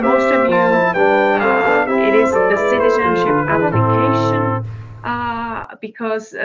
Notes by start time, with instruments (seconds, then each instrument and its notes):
0.00 tuba C4, trombone G4, horn C5, trumpet E5
0.47 tuba F3, trombone F4, trumpet A5
0.71 trombone E4
0.92 tuba G3, trombone D4, horn B4, trumpet G5
1.40 tuba A3, trombone C4, horn A4, trumpet F5
1.64 tuba B3, trombone D4
1.85 tuba C4, trombone E4, horn G4, trumpet E5
2.08 horn C5
2.31 tuba F#3, trombone A4, trumpet D5
2.54 tuba G#3, trombone E4, horn B4
2.79 tuba A3, trumpet C5
3.01 tuba F3, trombone F4, horn A4
3.25 tuba D3, trumpet B4
3.46 tuba E3, trombone E4, horn G#4
3.61 trombone D4
3.70 tuba A2, trombone C4, horn E4, trumpet A4